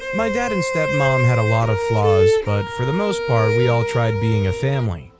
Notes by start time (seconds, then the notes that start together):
0.00 C5
1.64 A#4
2.02 A4
2.45 A#4